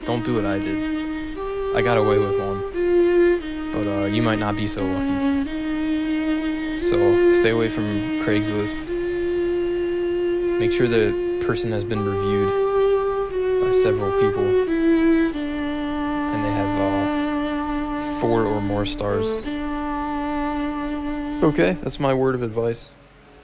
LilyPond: \new Staff \with { instrumentName = "viola" } { \time 4/4 \tempo 4 = 88 dis'2 g'2 | f'4 dis'2 cis'4 | dis'2 f'4 dis'4~ | dis'4 f'2.~ |
f'4. g'2 fis'8~ | fis'8 g'8 fis'8 e'4 d'4.~ | d'1 | a8 d'2.~ d'8 | }